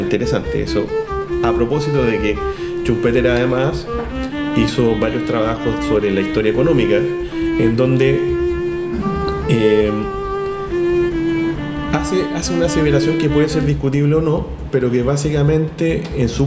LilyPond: \new Staff \with { instrumentName = "viola" } { \time 4/4 \tempo 4 = 140 f'8 a'8 ais'8 e'8 a'8 g'8 f'4 | a'4. g'8 f'2~ | f'4 ais8 c'8 d'4 dis'4~ | dis'4 d'4 dis'4 f'4~ |
f'4 e'4 f'2~ | f'4 g'4 a'4 g'4~ | g'4 f'4 e'4 d'4~ | d'4 c'8 d'8 e'4 d'8 c'8 | }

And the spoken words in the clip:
Interesante eso. A propósito de que Schumpeter además hizo varios trabajos sobre la historia económica, en donde eh, hace, hace una aseveración que puede ser discutible o no, pero que básicamente en su